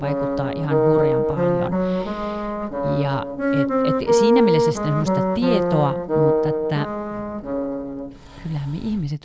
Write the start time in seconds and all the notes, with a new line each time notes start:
0.00 C#3
0.68 D#3
1.35 F3
1.70 F#3
2.04 G#3
2.69 C#3
3.37 C#4
3.68 C4
4.06 A#3
4.74 G#3
5.04 F#3
5.40 F3
6.07 D#3
6.74 G#3
7.42 C#3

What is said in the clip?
vaikuttaa ihan hurjan paljon. Ja et, et siinä mielessä sitten semmoista tietoa, mutta että kyllähän me ihmiset